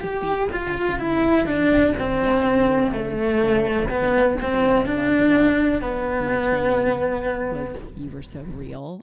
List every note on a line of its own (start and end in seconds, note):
0.00 0.48 G4
0.52 0.99 F4
0.99 1.45 E4
1.45 1.94 D4
1.98 2.92 C4
2.92 3.88 A3
3.89 4.37 B3
4.41 4.86 C4
4.86 5.81 D4
5.81 7.74 B3